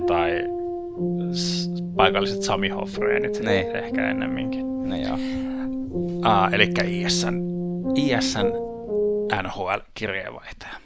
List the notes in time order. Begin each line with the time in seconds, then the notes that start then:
0.00 F4
0.97 F3
1.95 G3
2.96 G#3
3.46 A#3
3.90 C4
5.93 F3
7.83 C4
8.37 A#3
8.87 G#3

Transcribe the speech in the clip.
tai paikalliset Sami Hoffreenit Niin. ehkä ennemminkin. No joo. Ah, eli ISN, ISN NHL-kirjeenvaihtaja.